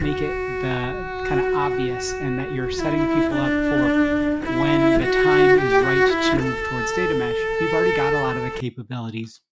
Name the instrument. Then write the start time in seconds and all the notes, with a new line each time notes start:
cello
0.02 F#4
2.79 E4
3.31 D4
4.45 E4
5.02 F#4
5.58 G4
5.82 F#4
6.09 E4
6.39 A4